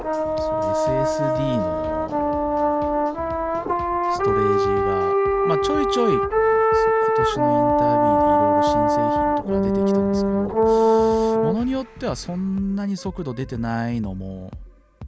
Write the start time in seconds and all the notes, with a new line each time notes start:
0.00 D#4
2.09 D4
3.13 E4
3.67 F4
4.19 G4
6.31 A4
7.35 D4
9.44 G3
10.51 A3